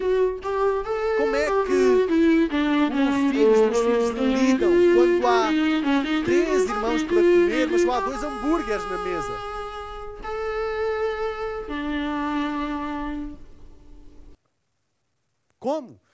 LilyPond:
\new Staff \with { instrumentName = "viola" } { \time 4/4 \tempo 4 = 144 fis'4 g'4 a'4. g'8 | fis'4 e'4 d'4 cis'4 | a4 ais4 c'4 f'4~ | f'8 fis'8 dis'4 cis'8 dis'8 f'8 fis'8 |
gis'8 dis'8 f'4 dis'8 f'8 g'8 gis'8~ | gis'1~ | gis'8 a'2.~ a'8 | d'1 | }